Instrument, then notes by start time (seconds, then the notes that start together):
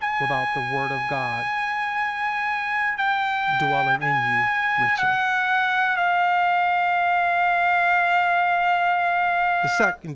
trumpet
0.00 G#5
2.97 G5
4.00 G#5
4.98 F#5
5.96 F5